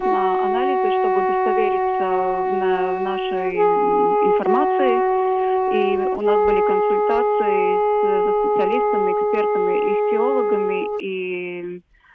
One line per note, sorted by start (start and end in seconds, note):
0.00 3.53 F#4
3.53 4.40 G#4
4.40 6.17 F#4
6.20 11.00 G#4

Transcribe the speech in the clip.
на анализы, чтобы удостовериться в, на, нашей информации. И у нас были консультации с, со специалистами, экспертами, ихтиологами, и